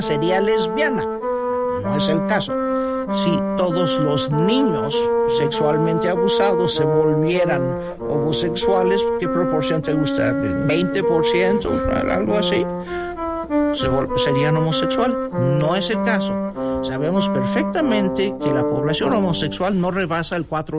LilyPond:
\new Staff \with { instrumentName = "bassoon" } { \time 4/4 \tempo 4 = 98 a2 b4 g4 | c'4 g4 c'4 a4 | ais4 a4 ais4 dis4 | f4 ais,4 ais4 c'4 |
cis'2 ais4 c'4 | f4 f'8 e'8 d'8 c'8 b4 | c'4 f4 g4 c4 | g4 c4 d4 g,4 | }